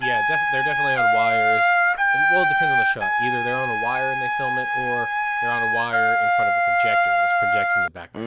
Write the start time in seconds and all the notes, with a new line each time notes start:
0.00 G#5
0.97 F5
1.97 G5
2.99 G#5
5.92 F5